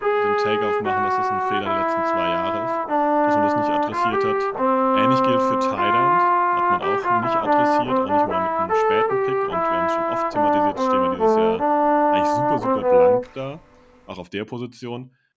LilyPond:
\new Staff \with { instrumentName = "trombone" } { \time 4/4 \tempo 4 = 145 gis'2 fis'2 | e'2. d'4~ | d'4. f'8 g'4 c'4~ | c'2 f'2~ |
f'8 g'8 f'8 e'8 d'4 c'8 d'8 | e'4 a'4 g'4 e'4~ | e'4 d'4 c'4 a4 | d'2~ d'8 c'8 b4 | }